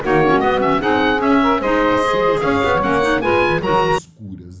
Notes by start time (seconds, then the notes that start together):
0.00 A#3 D#4 F#4 C#5
0.24 C#4
0.40 B3 D#5
0.60 C#4 E5
0.80 C4 D#4 G#4 F#5
1.16 C#4 E5
1.42 A#4
1.60 G#3 D#4 C5 D#5
2.03 G#4
2.40 C#4 C#5 F5
2.63 B3
2.80 A#3 C#4 F#5
3.01 D#4
3.21 G#3 F4 B4 G#5
3.60 F#3 F#4 A#4 A#5